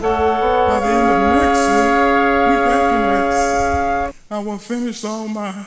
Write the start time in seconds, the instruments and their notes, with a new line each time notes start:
0.00 bassoon A3, clarinet A4, oboe C#5, flute F#5
0.40 bassoon B3
0.80 bassoon C#4, clarinet G#4, flute F5